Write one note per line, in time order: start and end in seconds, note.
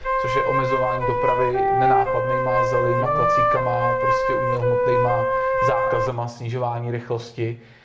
0.03 1.00 C5
1.00 1.50 B4
1.53 2.04 G4
2.05 3.05 C5
3.05 3.55 D5
3.56 4.57 C5
4.60 5.07 B4
5.07 6.09 C5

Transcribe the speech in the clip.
což je omezování dopravy nenápadnýma zelýma mm-hmm. klacíkama, prostě umělohmotnýma zákazama, snižování rychlosti.